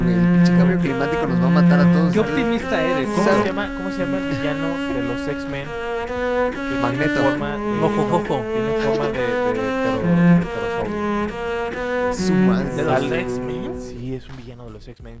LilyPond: \new Staff \with { instrumentName = "cello" } { \time 4/4 \tempo 4 = 138 f2 ais4 f4~ | f4 ais4 c'4 gis4 | cis'1~ | cis'4 ais4 b4 cis'4 |
d'4 gis2 a4~ | a4 b4 c'4 f4 | ais4 gis4 ais4 b4 | fis4 b,2. | }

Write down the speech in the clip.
güey. El pinche cambio climático nos va a matar a todos. Qué Entonces, optimista eres. ¿Cómo se llama, cómo se llama el villano de los X-Men? Que Magneto. tiene forma de Mojojojo. no, tiene forma de de, tero- de pterosaurio. Eh, Su madre. ¿De Sal- los X-Men? Sí, es un villano de los X-Men,